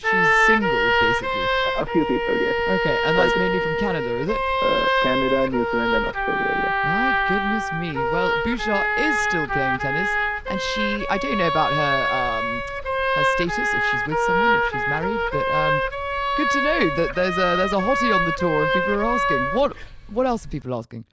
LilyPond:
\new Staff \with { instrumentName = "oboe" } { \time 4/4 \tempo 4 = 98 a'4 ais'4 c''4 ais'4~ | ais'2. c''4~ | c''4 ais'4 g'2~ | g'4 ais'4 gis'4. g'8 |
gis'4 c''4 cis''2~ | cis''4 c''4 gis'4 ais'4 | gis'8 ais'8 c''4 cis''2 | dis''4 cis''4 c''4 cis''4 | }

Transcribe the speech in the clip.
she's single, basically. A few people, yes. Okay, and that's Quite mainly from Canada, is it? Uh, Canada, New Zealand, and Australia, yeah. My goodness me. Well, Bouchard is still playing tennis, and she, I don't know about her, um, her status, if she's with someone, if she's married, but um, good to know that there's a there's a hottie on the tour, and people are asking what what else are people asking?